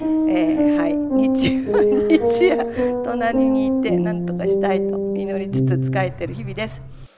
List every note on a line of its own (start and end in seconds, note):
0.00 0.55 D#4
0.56 1.10 D4
1.10 1.65 C4
1.66 2.20 G#3
2.20 2.75 A#3
2.76 3.31 B3
3.32 3.87 C4
3.87 4.42 F3
4.42 5.51 G3
5.51 6.07 C3